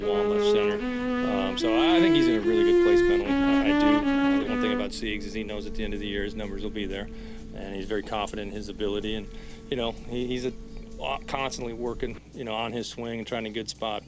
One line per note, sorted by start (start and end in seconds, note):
0.01 0.80 G#3
0.80 1.60 B3
1.60 2.41 E4
2.43 3.24 F4
3.25 3.65 C#4
3.65 4.02 D4
4.02 4.43 C#4
4.46 4.87 B3
4.87 12.17 A3